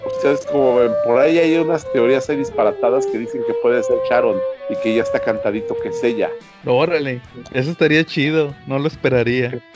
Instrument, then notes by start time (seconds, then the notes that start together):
horn
0.00 C5
0.43 D5
1.36 A#4
1.82 C5
2.28 A#4
2.51 G#4
2.74 G4
3.22 A#4
3.67 C5
4.57 C#5
5.51 A#4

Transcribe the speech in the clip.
Ustedes como ven, por ahí hay unas teorías ahí disparatadas que dicen que puede ser Sharon y que ya está cantadito que es ella. Órale, eso estaría chido, no lo esperaría.